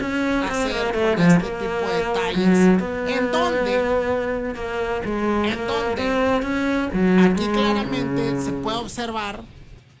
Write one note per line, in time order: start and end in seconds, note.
0.00 0.47 C#4
0.48 0.70 C4
0.70 0.94 A#3
0.94 1.17 A3
1.17 1.40 F3
1.40 2.34 A#3
2.35 2.79 F#3
2.79 4.55 B3
4.55 5.02 A#3
5.05 5.51 G#3
5.52 5.97 A#3
5.97 6.42 C4
6.42 6.89 C#4
6.93 7.36 F#3
7.36 7.83 G#3
7.84 8.78 C#3